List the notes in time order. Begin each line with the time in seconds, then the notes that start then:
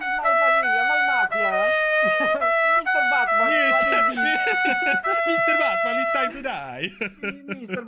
0.00 F#5
0.23 E5
0.63 F#5
1.30 E5
1.51 D#5
2.39 E5
2.85 F#5
3.27 E5
4.16 F#5
5.03 E5